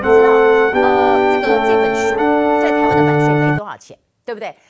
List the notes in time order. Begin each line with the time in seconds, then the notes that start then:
0.00 A3 C4 A4 F#5
0.72 B3 D4 G4 G5
1.42 A3 C#4 A4
2.17 D4 F#5
2.90 D3